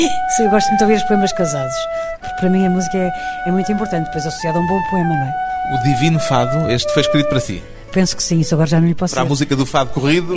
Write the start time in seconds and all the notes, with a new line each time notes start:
0.00 F#5
0.44 G5
0.86 F#5
1.29 E5
2.20 F#5
4.38 A5
5.03 G5
5.24 F#5
6.13 E5
6.82 D5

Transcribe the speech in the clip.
Eu gosto muito de ouvir os poemas casados. Porque para mim a música é, é muito importante, depois associada a um bom poema, não é? O Divino Fado, este foi escrito para si. Penso que sim, isso agora já não lhe posso Para a música do Fado Corrido.